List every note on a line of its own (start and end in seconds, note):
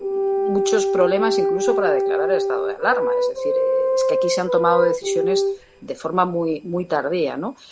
0.00 2.78 G4
2.78 3.34 B4
3.34 4.45 C5
4.45 5.01 B4
5.02 5.57 G4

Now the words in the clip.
muchos problemas incluso para declarar el estado de alarma. Es decir, eh, es que aquí se han tomado decisiones de forma muy, muy tardía, ¿no?